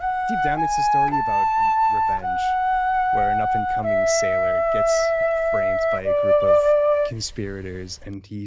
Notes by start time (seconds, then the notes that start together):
0.00 F#5
0.56 G#5
1.11 A5
2.21 F#5
3.82 E5
6.03 D5